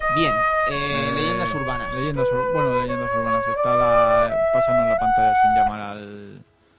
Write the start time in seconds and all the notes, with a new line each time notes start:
0.00 D#5
0.70 C#5
2.15 B4
2.87 C#5
3.56 D5
4.28 E5
4.97 F#5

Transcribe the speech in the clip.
Bien, eh, Eh, leyendas urbanas. Leyendas, bueno, leyendas urbanas. Está la, pasando en la pantalla sin llamar al,